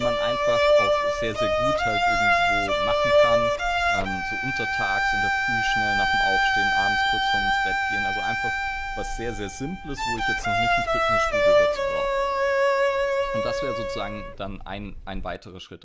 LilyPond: \new Staff \with { instrumentName = "violin" } { \time 4/4 \tempo 4 = 134 d''2. dis''4 | f''2 d''2 | f''4 g''2.~ | g''1~ |
g''1~ | g''2~ g''16 a''8 g''8 f''8.~ | f''16 e''4 d''4 cis''4.~ cis''16~ | cis''1 | }